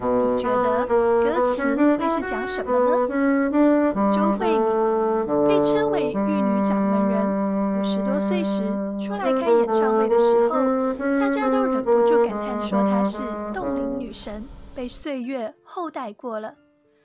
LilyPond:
\new Staff \with { instrumentName = "bassoon" } { \time 4/4 \tempo 4 = 137 b,4 b4 ais4 b8 cis'8 | d'8 e'8 fis'4 b4 cis'4 | d'4 g4 a2 | d2 g2~ |
g1~ | g4 c'8 ais8 a4 ais4 | c'4 cis'4 c'4 ais4 | gis4 g4 gis4 cis4 | }